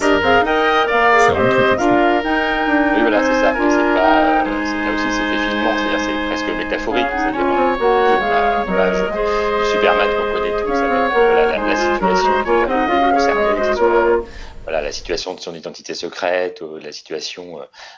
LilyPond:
<<
  \new Staff \with { instrumentName = "flute" } { \time 4/4 \tempo 4 = 135 dis''8 f''8 g''4 f''4 dis''4 | f''4 g''2 gis''4~ | gis''4 g''4 gis''2~ | gis''2.~ gis''8 f''8 |
fis''8 gis''4 fis''4 f''4 dis''8~ | dis''1 | f''4 fis''4 gis''4 ais''4 | gis''8 fis''8 f''4 dis''4 cis''4 | }
  \new Staff \with { instrumentName = "oboe" } { \time 4/4 ais'4 dis''4 d''4 c''4 | ais'2. c''4 | ais'2 c''2~ | c''2.~ c''8 gis'8~ |
gis'8 cis''2.~ cis''8~ | cis''8 c''2.~ c''8 | cis''2 c''4 ais'8 c''8 | cis''8 dis''4 cis''4 c''8 ais'4 | }
  \new Staff \with { instrumentName = "clarinet" } { \time 4/4 g'8 gis'8 ais'4. gis'8 g'4 | f'4 dis'2. | f'4 dis'2.~ | dis'2.~ dis'8 cis'8 |
dis'8 f'4 fis'4 gis'4 ais'8~ | ais'8 gis'2.~ gis'8~ | gis'4 ais'4 dis'8 f'8 fis'4 | f'8 dis'8 f'16 fis'16 gis'4 fis'8 f'4 | }
  \new Staff \with { instrumentName = "bassoon" } { \time 4/4 d'8 c'8 dis'4 ais4 c'4 | d'4 dis'4 d'4 c'4 | d'4 dis'4 gis2~ | gis2.~ gis8 cis8~ |
cis8 cis'8 c'8 ais4 gis4 fis8~ | fis8 gis2.~ gis8 | cis'8 c'8 ais4 gis4 fis8 gis8 | ais8 c'8 cis'4 gis4 ais4 | }
>>